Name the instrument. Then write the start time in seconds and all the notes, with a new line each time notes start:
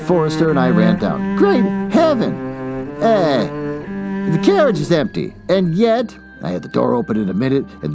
cello
0.00 D#3
0.50 F3
0.98 G3
1.90 C3
2.86 D3
3.86 G3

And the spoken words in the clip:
Forrester and I ran down. Great heaven! Eh, the carriage is empty, and yet I had the door open in a minute, and